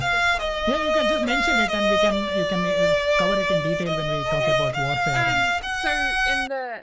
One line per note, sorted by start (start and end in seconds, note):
0.00 0.38 F5
0.38 1.25 D#5
1.26 1.68 F5
1.68 2.11 D#5
2.11 3.85 D5
3.85 4.72 D#5
4.74 5.60 F5
5.62 6.47 F#5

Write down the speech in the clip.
do this one. Yeah, you can just thought we mention were- it, and we can you can uh, cover it in detail when we talk about warfare. and- Um, so in the